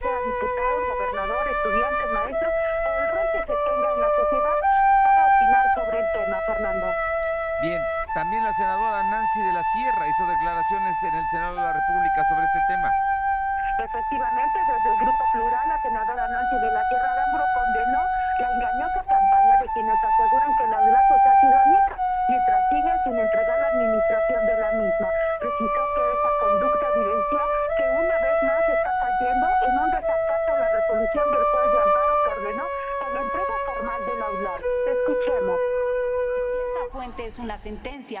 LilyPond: \new Staff \with { instrumentName = "flute" } { \time 4/4 \tempo 4 = 52 b'4 d''4 e''4 d''4 | g''4 e''2 a''4~ | a''2 g''2 | a''2 fis''2~ |
fis''8 g''8 a''4 g''4 fis''4 | e''2 d''2 | e''4 fis''4 e''4 d''4 | cis''2 b'2 | }